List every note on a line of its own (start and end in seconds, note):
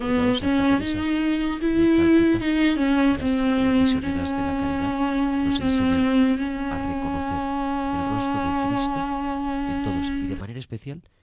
0.00 0.39 B3
0.42 0.80 C#4
0.80 1.60 D#4
1.61 2.40 E4
2.40 2.76 D#4
2.76 3.16 C#4
3.20 4.00 C4
4.02 5.60 C#4
5.60 6.37 C4
6.37 10.37 C#4